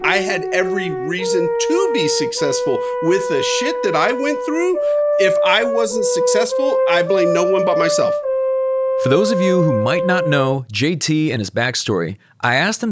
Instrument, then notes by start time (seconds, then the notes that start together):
horn
0.00 F#4
1.18 A#4
2.36 B4
4.73 D5
5.58 C#5
5.90 B4
6.48 C5
7.06 D5
8.23 C5